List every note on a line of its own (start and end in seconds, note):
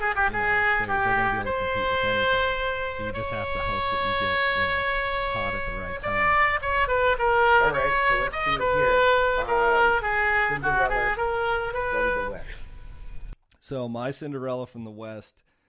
0.00 0.14 G#4
0.15 0.29 G4
0.33 0.88 G#4
0.88 1.45 G4
1.45 3.13 C5
3.13 5.99 C#5
6.02 6.59 D5
6.61 6.88 C#5
6.88 7.16 B4
7.18 7.72 A#4
7.72 8.30 C#5
8.32 8.59 D#5
8.59 9.45 B4
9.47 10.01 A#4
10.01 10.58 G#4
10.62 10.89 F#4
10.89 11.17 G#4
11.17 11.73 A#4
11.73 12.30 B4